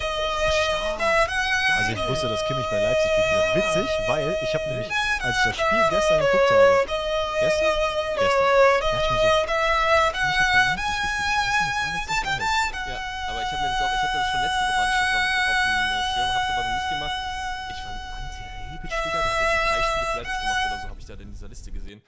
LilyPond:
\new Staff \with { instrumentName = "violin" } { \time 4/4 \tempo 4 = 92 dis''4. e''8 fis''4 dis''4~ | dis''2.~ dis''8 gis''8 | fis''8 e''8 dis''8 cis''4 dis''4.~ | dis''8 cis''4 dis''4 e''4 fis''8~ |
fis''8 gis''2 a''16 g''16 a''8 fis''8~ | fis''1~ | fis''1~ | fis''4 e''2 fis''4 | }